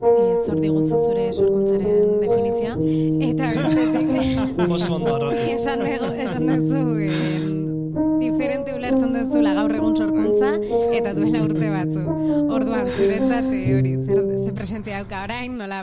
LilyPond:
\new Staff \with { instrumentName = "tuba" } { \time 4/4 \tempo 4 = 132 ais4 dis4 ais4 g4 | gis4 ais4 dis2 | dis'4 c'4 f4 ais4~ | ais2 dis2~ |
dis4. dis'4 cis'4 c'8~ | c'8 d'4 dis'4 gis4 ais8~ | ais8 dis2 dis'8 d'8 c'8 | b8 g8 c'4 c4 g4 | }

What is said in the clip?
e, zor diguzu zure sorkuntzaren Bai. definizioa, eta bestetik, Oso ondo arratu. esan, dugu, esan duzu, en, diferente ulertzen duzula gaur egun sorkuntza, eta duela urte batzuk. Orduan, zuretzat, e, hori, zer, ze presentzia dauka orain, nola